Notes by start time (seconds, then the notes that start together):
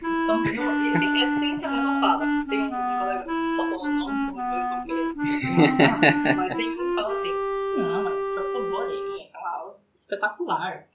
0.01 E4
0.56 D4
1.63 C#4
2.17 D4
2.45 C#4
2.69 B3
3.25 E4
3.79 D4
4.04 C#4
4.33 B3
4.86 E4
5.14 D4
5.40 C4
5.93 D4
6.49 E4
6.75 F4
7.05 G4